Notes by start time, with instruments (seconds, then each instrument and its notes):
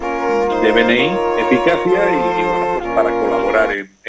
0.00 bassoon A#3, saxophone C#4, flute F4, violin A#4
0.47 saxophone D#4, violin C5
0.94 bassoon D#3, saxophone F4, flute A#4, violin C#5
1.87 bassoon F3, flute A4, violin C5
2.79 bassoon A#2, saxophone C#4, flute F4, violin A#4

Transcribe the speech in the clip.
de BNI Eficacia y, bueno, pues para colaborar en,